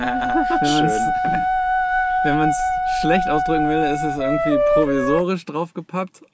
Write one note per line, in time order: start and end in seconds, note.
0.00 4.18 F#5
4.18 4.50 E5
4.50 4.85 D5
4.85 5.20 C#5